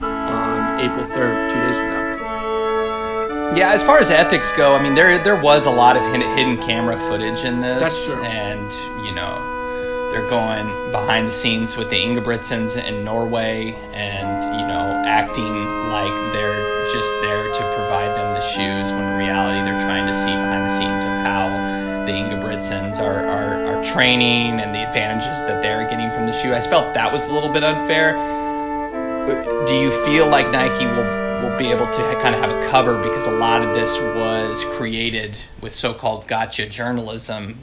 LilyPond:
<<
  \new Staff \with { instrumentName = "flute" } { \time 4/4 \tempo 4 = 55 a'4 e''2 fis''4 | gis''8 a''16 gis''16 a''4 gis''4 fis''4~ | fis''1~ | fis''4 f''4 dis''2 |
f''4 g''2. | e''2 fis''2~ | fis''4 a''4. e''8 d''4 | e''2 d''2 | }
  \new Staff \with { instrumentName = "oboe" } { \time 4/4 e'4 a'4 cis''4 d''4~ | d''4 cis''4 b'2~ | b'1~ | b'2 c''2~ |
c''4 b'2.~ | b'4 a'2.~ | a'2. d''4~ | d''4 cis''4 a'2 | }
  \new Staff \with { instrumentName = "clarinet" } { \time 4/4 cis'4 e'4 a'2 | b'4 e'2 dis'4~ | dis'1~ | dis'4 d'4 dis'4 gis'4~ |
gis'4 d'2.~ | d'4 cis'4 d'2~ | d'2~ d'8 e'8 f'4 | ais'4 a'8 g'8 f'2 | }
  \new Staff \with { instrumentName = "bassoon" } { \time 4/4 a4 cis'4 a4 d'4 | gis4 a4 e4 b4~ | b1~ | b8 gis2.~ gis8~ |
gis4 g2.~ | g4 a4 d2~ | d4 d'4. c'8 ais8 a8 | g4 a4 d2 | }
>>